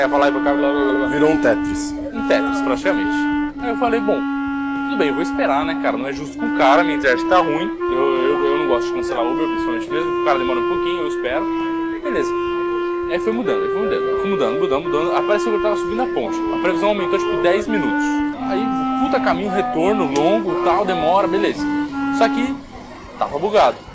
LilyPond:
\new Staff \with { instrumentName = "clarinet" } { \time 4/4 \tempo 4 = 85 d'2. cis'4 | d'4 cis'2.~ | cis'4 d'4 e'4 f'4~ | f'4 e'4 f'2 |
e'4 f'2 g'4~ | g'4 f'2 e'4 | f'4 d'4 c'4. b8 | c'8 e'8 f'8 b8 e'8 d'8 cis'4 | }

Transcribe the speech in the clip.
ia para lá, ia para cá, blá, blá, blá. Virou um Tetris. um Tetris praticamente. Aí eu falei, bom, tudo bem, vou esperar, né, cara? Não é justo com o cara, minha internet tá ruim. Eu, eu, eu não gosto de cancelar Uber, principalmente mesmo, o cara demora um pouquinho, eu espero. Beleza. Aí foi mudando, aí foi mudando, foi mudando, mudando, mudando. Apareceu que ele tava subindo a ponte. A previsão aumentou tipo 10 minutos. Aí, puta caminho, retorno, longo, tal, demora, beleza. Só que tava bugado.